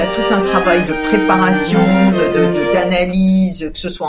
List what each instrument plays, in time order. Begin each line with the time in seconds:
0.00 cello A#3, viola G4, violin D5 A#5
0.43 cello C4, violin D#5 G#5
0.63 cello D4, viola F4, violin F5
0.75 violin D#5
0.86 cello D#4, viola D#4, violin A#4 G5
1.31 cello D#3
1.50 viola D4
1.66 cello F3, viola C4, violin A4 F5
1.90 cello G3, violin A#4
2.10 cello A3, viola F4, violin C5 D#5
2.33 cello F3, violin A4
2.53 cello A#3, violin A#4 D5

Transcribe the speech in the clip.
a tout un travail de préparation, de d'analyse, que ce soit